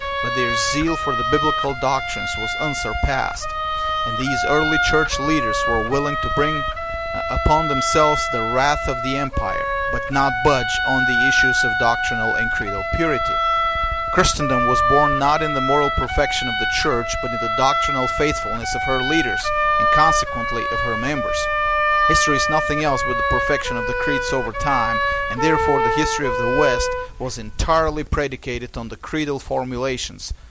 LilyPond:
\new Staff \with { instrumentName = "oboe" } { \time 4/4 \tempo 4 = 71 cis''4 dis''4 f''2 | dis''4 f''4 cis''4 dis''4 | e''2. cis''4 | fis''2. e''4~ |
e''4 d''4 e''4 fis''4 | e''2 fis''4 d''4 | cis''4 d''2 cis''4 | b'4 cis''4 a'4 b'4 | }